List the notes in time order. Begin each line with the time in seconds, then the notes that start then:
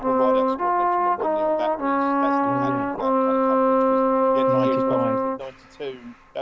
0.00 C4
0.58 F4
1.22 D#4
1.78 C#4
2.99 C4